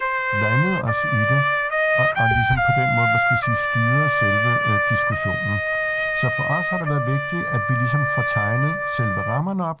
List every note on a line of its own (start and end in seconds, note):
0.00 0.85 C5
0.86 1.70 D5
1.70 2.13 D#5
2.15 2.56 G5
2.56 3.41 F5
3.41 5.11 D5
5.11 6.83 D#5
6.85 9.42 D5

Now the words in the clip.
blandede os i det, og, og ligesom på den måde, hvad skal vi sige, styrede selve øh, diskussionen. Så for os har det været vigtigt, at vi ligesom får tegnet selve rammerne op